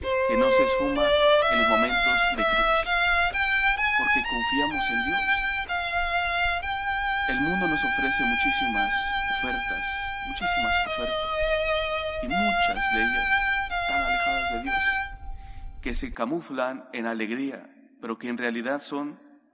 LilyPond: \new Staff \with { instrumentName = "violin" } { \time 4/4 \tempo 4 = 127 c''2 d''4 e''4 | f''4 e''4 f''4 g''4 | gis''4 ais''4 g''2 | f''2 g''2~ |
g''1~ | g''2 f''4 dis''4~ | dis''2 f''4 g''4~ | g''4 f''2 g''4 | }